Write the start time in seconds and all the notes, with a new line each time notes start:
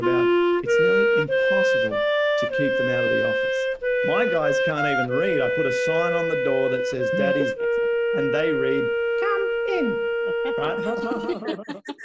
0.00 F4
0.64 A#4
1.28 C5
1.90 D5
2.50 C5
3.81 B4
4.40 C5
4.75 F5
5.08 B4
6.96 C5
7.56 A#4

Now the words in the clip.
about. It's nearly impossible to keep them out of the office. My guys can't even read. I put a sign on the door that says "Daddy's," and they read "Come in." Right.